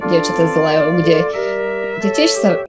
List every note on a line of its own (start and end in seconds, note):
0.00 0.32 D4
0.00 1.33 F4
0.00 0.66 A4
0.00 1.32 D5
0.32 0.65 C4
0.65 0.98 A#3
0.65 2.00 D5
1.01 1.34 A3
1.32 1.98 G3
1.32 2.00 A#4
1.32 2.65 E5
1.98 2.65 A3
1.98 2.34 A4
1.98 2.66 C#5
2.34 2.66 G4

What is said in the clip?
dievčatá z Leo, kde, kde tiež sa